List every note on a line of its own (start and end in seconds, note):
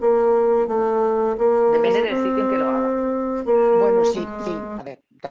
0.00 0.67 A#3
0.67 1.36 A3
1.37 2.06 A#3
2.08 3.45 C4
3.45 4.13 A#3
4.13 4.80 G#3